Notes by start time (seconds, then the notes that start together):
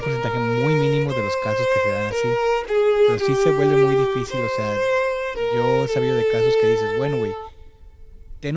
0.00 A#4
1.09 C5
2.11 A#4
2.68 G#4
3.20 G4
4.29 C5
5.35 A#4
5.87 A4